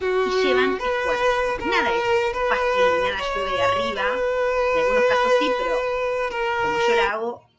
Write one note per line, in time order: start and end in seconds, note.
0.00 0.79 F#4
0.79 1.58 B4
1.60 2.33 A#4
2.33 3.12 B4
3.18 3.95 C#5
3.95 6.30 B4
6.30 7.09 A#4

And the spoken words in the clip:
y llevan esfuerzo. Nada es fácil ni nada llueve de arriba. En algunos casos sí, pero como yo la hago,